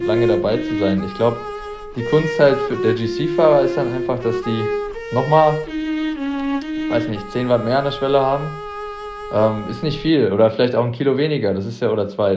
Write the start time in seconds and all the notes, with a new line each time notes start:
0.00 F4
0.49 D#4
0.97 G#4
1.98 A#4
2.46 G#4
2.73 F#4
2.96 F4
4.20 F#4
4.42 G#4
4.94 A#4
5.67 D#4
6.16 C#4
6.61 D#4
7.14 G#4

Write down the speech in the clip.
lange dabei zu sein. Ich glaube, die Kunst halt für der GC-Fahrer ist dann einfach, dass die nochmal, weiß nicht, 10 Watt mehr an der Schwelle haben. Ähm, ist nicht viel oder vielleicht auch ein Kilo weniger, das ist ja, oder zwei,